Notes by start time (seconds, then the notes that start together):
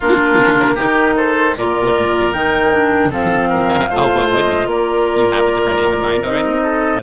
0.00 A#3 D4 F4 A#4
0.75 D#3 D#4 G4
1.16 A4 C5
1.56 A#2 F4 A#4 D5
2.32 D#3 D#4 G5
2.72 D4
3.10 F3 C4 A4 F5
3.49 A#4
3.90 A3 F4 C5
4.30 D#5
4.66 A#3 A#4 D5
6.22 C4 D#4 D#5
6.62 A4